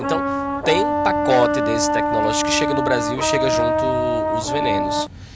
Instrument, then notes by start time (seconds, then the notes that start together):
trombone
0.00 C#4
0.65 D4
3.20 D#4
4.44 D4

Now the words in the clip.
Então tem um pacote desse tecnológico que chega no Brasil e chega junto os venenos.